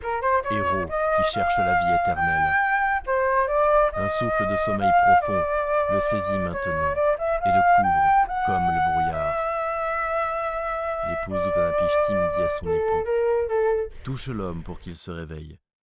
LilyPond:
\new Staff \with { instrumentName = "flute" } { \time 4/4 \tempo 4 = 138 ais'8 c''8 cis''4 dis''4 f''4~ | f''4 g''2 c''4 | d''4 dis''2 f''4 | d''2. cis''4 |
d''8 e''8 f''4 g''4 fis''4~ | fis''4 e''2.~ | e''2 d''2~ | d''4 a'4 ais'4 a'4 | }